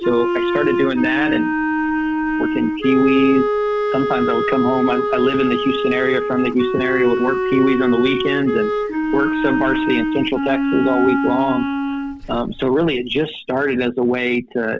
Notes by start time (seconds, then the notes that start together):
0.00 F4
0.93 D#4
2.79 G#4
6.56 F#4
8.43 G#4
8.89 D#4
10.30 C#4